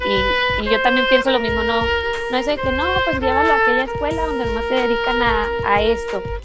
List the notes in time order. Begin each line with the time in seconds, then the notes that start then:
0.00 B4
0.65 C5
1.24 A#4
2.56 C5
3.21 A4
3.86 A#4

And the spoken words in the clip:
Y, y, yo también pienso lo mismo, no, no es de que no, pues llévalo a aquella escuela donde nomás se dedican a, a eso.